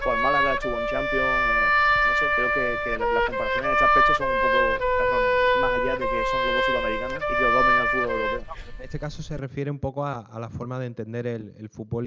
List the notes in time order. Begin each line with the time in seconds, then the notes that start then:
0.00 C#5
0.61 D5
2.99 A#4
3.32 C5
3.63 D5
4.19 C5
4.79 B4
5.99 C5
7.20 D5
8.07 C5